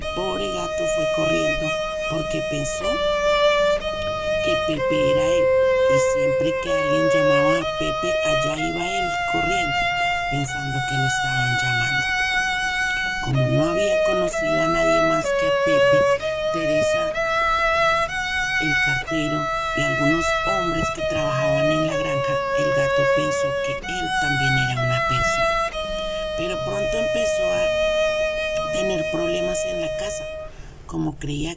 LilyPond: \new Staff \with { instrumentName = "violin" } { \time 4/4 \tempo 4 = 63 dis''2. d''4 | dis''4 c''2 cis''4 | dis''4 f''2 fis''4~ | fis''2 dis''4 e''4 |
cis''4 dis''4 e''4 fis''4 | e''2 dis''4 cis''4~ | cis''4 fis''4 e''4 dis''4~ | dis''1 | }